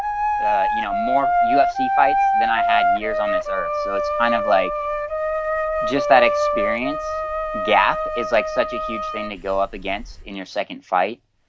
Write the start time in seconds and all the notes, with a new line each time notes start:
0.00 G#5
0.88 F5
1.73 G5
2.56 F5
3.00 D#5
3.44 D5
5.08 D#5
5.93 D5
6.81 D#5